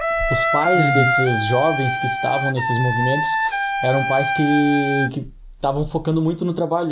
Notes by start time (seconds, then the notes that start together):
0.00 E5
0.64 F5
1.25 G5
2.56 A5
3.51 G5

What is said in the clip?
Os pais uhum. desses jovens que estavam nesses movimentos eram pais que estavam focando muito no trabalho.